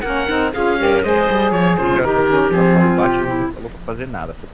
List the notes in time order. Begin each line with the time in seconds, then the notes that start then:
0.00 A#3 C#4 A#4 F#5
0.27 C4 D#4
0.52 C#4 F4 G#4 F5
0.77 G4 A#4
1.02 G#3 G#4 C5 D#5
1.29 G3
1.51 F3 C#5
1.76 C#3 F4 C5
2.01 D#3 D#4 G4 A#4
2.27 C#4
2.50 F3 C4 G#4
2.78 F4
3.00 C3 G4
3.27 E4